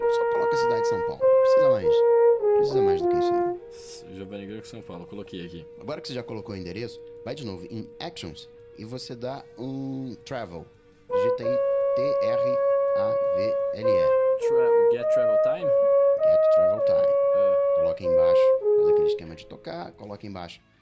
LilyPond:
\new Staff \with { instrumentName = "horn" } { \time 4/4 \tempo 4 = 100 ais'2 c''4 ais'4 | gis'8 g'8 f'4 ais'2~ | ais'1~ | ais'1~ |
ais'2~ ais'8 b'8 cis''4~ | cis''2. c''4 | ais'4 dis''4 cis''4 dis''4 | cis''2 c''4 gis'4 | }